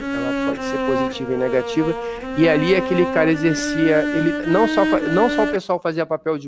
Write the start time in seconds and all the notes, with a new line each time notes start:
0.00 C#4
0.56 C4
1.11 A#3
2.21 C4
3.32 D4
4.43 D#4
4.99 D4